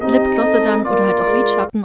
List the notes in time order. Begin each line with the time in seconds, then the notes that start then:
0.00 C4 D#4 G4 D#5
0.42 A4
0.83 A#3 F4 A#4 D5
1.25 G#3